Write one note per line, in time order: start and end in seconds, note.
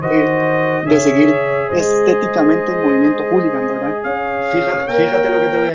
0.00 0.85 D#3
0.00 0.85 F#4
0.00 0.85 C5
0.00 0.86 D#5
0.85 1.70 C#3
0.85 4.87 G#4
0.85 1.68 C#5
0.85 1.70 E5
1.68 4.04 G#3
1.68 4.00 C5
1.68 4.03 D#5
4.03 4.87 C#4
4.03 5.70 C#5
4.03 4.87 F5
4.87 5.70 A#3
4.87 5.70 A#4
4.87 5.70 G5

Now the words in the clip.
de, de seguir estéticamente el movimiento hooligan, ¿verdad? Fíjate, fíjate lo que te voy a